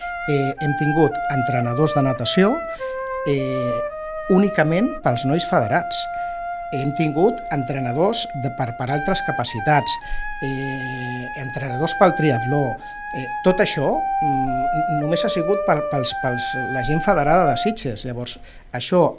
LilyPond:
\new Staff \with { instrumentName = "flute" } { \time 4/4 \tempo 4 = 108 f''4 g''4 f''4 d''4 | e''4 c''4 d''4 dis''4~ | dis''4 f''2.~ | f''1 |
g''4 ais''16 g''16 ais''8 gis''2~ | gis''4 g''2 gis''4~ | gis''4 g''4 f''4 d''4~ | d''4 g''2 f''4 | }